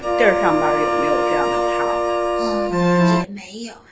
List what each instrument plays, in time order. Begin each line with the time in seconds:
0.00 cello A#3, saxophone F4 D5, violin A#5
2.70 cello F3, saxophone C5, violin A5
2.96 saxophone E4